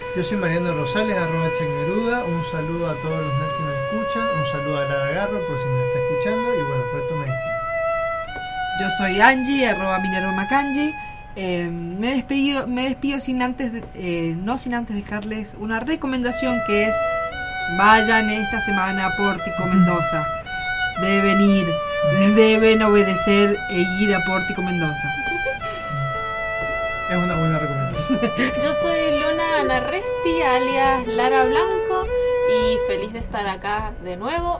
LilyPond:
\new Staff \with { instrumentName = "violin" } { \time 4/4 \tempo 4 = 58 b'2. cis''4~ | cis''4 b'2 e''4 | fis''4 gis''2 fis''4~ | fis''2.~ fis''8. e''16~ |
e''8. fis''4 g''8 fis''8 e''4 fis''16~ | fis''16 e''8 d''4 e''4 fis''4 g''16~ | g''8. e''2~ e''16 d''4~ | d''4 b'4 a'4 b'4 | }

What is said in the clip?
yo soy Mariano Rosales, arroba Chagneruda. Un saludo a todos los nerds que nos escuchan. Un saludo a Lara Garro por si me está escuchando. Y bueno, por esto me despido. Yo soy Angie, arroba Minerva Macanji. Eh, me despido, me despido sin antes, de- eh, no sin antes dejarles una recomendación que es vayan esta semana a Pórtico Mendoza. Deben ir, deben obedecer e ir a Pórtico Mendoza. Es una buena recomendación. Yo soy Luna Anarresti, alias Lara Blanco, y feliz de estar acá de nuevo.